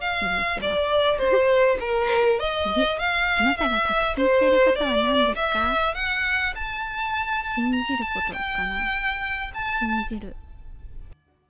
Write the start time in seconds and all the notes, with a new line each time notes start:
0.00 F5
0.61 D5
1.18 C5
1.80 A#4
2.39 D#5
2.99 F5
3.56 E5
4.17 C5
4.75 D5
5.35 E5
5.94 F#5
6.55 A5
7.72 A#5
8.01 A5
8.32 G5
9.53 A5